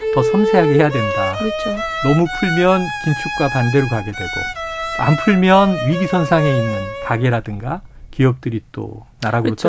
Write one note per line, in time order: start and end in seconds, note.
0.00 0.89 A4
0.89 1.33 C#5
1.33 1.76 D#5
1.76 2.21 E5
2.25 2.67 F#5
2.67 4.12 G#5
4.12 4.54 F#5
4.54 5.44 E5
5.49 5.92 D#5
5.92 7.26 C#5